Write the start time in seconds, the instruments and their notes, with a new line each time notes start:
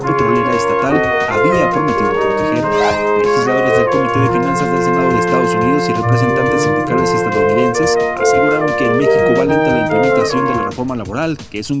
0.00 tuba C#3, trombone F4, horn G#4, trumpet C#5
0.42 tuba C#4, horn A#4
0.88 tuba C4, trombone F#4, horn A4, trumpet D#5
1.10 tuba A#3, horn A#4
1.29 tuba A3, trombone F4, horn C5, trumpet F5
1.51 tuba F3, trumpet D#5
1.72 tuba A#3, horn A#4, trumpet C#5
1.95 tuba G#3
2.16 tuba G3, trombone D#4
2.38 tuba D#3
2.60 tuba G#3, horn G#4, trumpet C5
3.24 trombone F4, trumpet C#5
3.44 trombone F#4, horn C5, trumpet D#5
3.67 tuba A3
3.84 trombone F4, trumpet C#5
3.91 tuba A#3
4.07 tuba A#2, horn A#4
4.27 tuba F3
4.33 trumpet C5
4.52 horn A4
6.01 tuba A#2, horn A#4, trumpet D5
6.26 tuba C3
6.46 tuba D3
6.65 tuba D#3
6.87 tuba F3, horn A4, trumpet C5
7.30 tuba A3, horn C5
7.72 tuba A#3, horn A#4, trumpet D5
7.95 trumpet D#5
8.16 tuba A3, horn C5, trumpet F5
8.60 tuba A#3, horn A#4, trumpet D5
8.82 tuba G#3
9.00 tuba G3, trombone A#3, trumpet D#5
9.20 tuba F3
9.46 tuba D#3, trombone D#4, trumpet G5
9.89 tuba A3, horn C5, trumpet F5
10.08 trombone C4
10.21 trumpet D#5
10.27 tuba A#3, trombone F4, horn A#4, trumpet C#5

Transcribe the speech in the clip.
petrolera estatal había prometido proteger. Legisladores del Comité de Finanzas del Senado de Estados Unidos y representantes sindicales estadounidenses aseguraron que en México va lenta la implementación de la reforma laboral, que es un